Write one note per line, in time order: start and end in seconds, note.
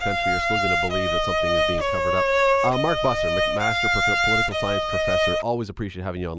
0.00 0.89 F5
0.89 1.80 D#5
1.80 2.71 C#5
2.73 3.60 D#5
3.60 4.50 F5
4.51 5.42 D#5